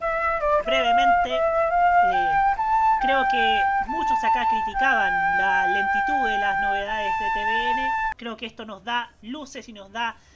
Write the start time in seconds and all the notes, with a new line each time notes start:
0.00 E5
0.40 D5
0.65 E5
0.84 F5
1.29 E5
1.70 F5
2.12 G5
2.57 A5
2.99 G5
3.87 A5
4.72 G5
6.86 A5